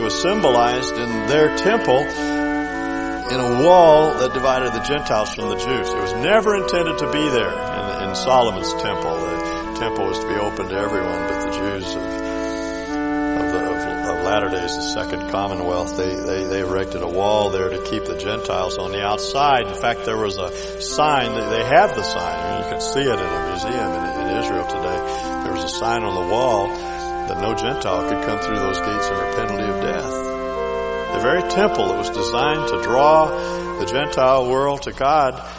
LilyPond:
<<
  \new Staff \with { instrumentName = "flute" } { \time 4/4 \tempo 4 = 56 d''4 e''4 fis''2 | gis''4 fis''4 d''4 e''4~ | e''8 d''8 cis''4 d''4 e''4 | fis''2 d''2~ |
d''2.~ d''8 e''8~ | e''8 f''4 g''2~ g''8 | a''4 g''4 f''2 | e''4 f''4 d''4 c''4 | }
  \new Staff \with { instrumentName = "oboe" } { \time 4/4 a'2. d''4~ | d''4 cis''4 b'2 | a'8 gis'8 a'4 gis'4 a'4~ | a'2 b'2~ |
b'2.~ b'8 c''8~ | c''4. d''8 c''2~ | c''2 d''2 | c''2 ais'4. a'8 | }
  \new Staff \with { instrumentName = "clarinet" } { \time 4/4 fis'4 e'4 d'8 e'8 fis'4 | b4 fis'2 b4 | e'2 d'4 e'4 | d'1 |
g'1~ | g'8 a'4 g'8 e'8 f'8 g'8 e'8 | f'4. g'8 a'4 g'4~ | g'4 f'2. | }
  \new Staff \with { instrumentName = "bassoon" } { \time 4/4 d'4 cis'4 d'8 cis'8 b8 a8 | gis4 ais4 b8 a8 gis8 fis8 | e4 a4 b4 cis'4 | d'4 d4 g2~ |
g2.~ g8 c'8 | b8 a4 e'8 c'8 d'8 e'8 c'8 | f'4. e'8 d'8 c'8 b8 g8 | c'8 ais8 a4 ais4 f4 | }
>>